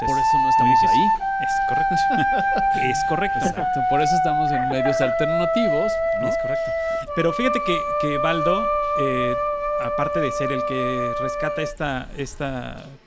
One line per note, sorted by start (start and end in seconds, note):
0.00 1.18 A5
1.19 3.54 G5
3.55 4.72 F#5
4.72 7.06 E5
7.06 11.76 D5